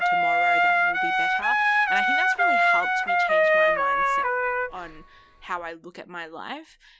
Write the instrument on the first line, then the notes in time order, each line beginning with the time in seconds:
trumpet
0.00 F5
0.94 F#5
1.42 G#5
1.87 F#5
2.38 F5
2.81 F#5
3.07 F5
3.29 D#5
3.76 C#5
4.23 B4